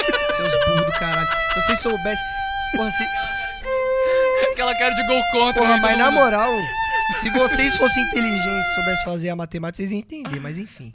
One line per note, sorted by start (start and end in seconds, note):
0.00 0.89 D5
0.89 1.80 E5
1.81 3.63 G5
3.64 4.55 C5
4.57 5.46 F5
5.46 6.37 G5
6.37 7.25 A5
7.25 8.14 G5
8.14 9.05 F5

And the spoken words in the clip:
Seus burros do caralho. Se vocês soubessem. Porra, se, Aquela cara de gol contra. porra mas na mundo- moral, se vocês fossem inteligentes, soubessem fazer a matemática, vocês iam entender, mas enfim.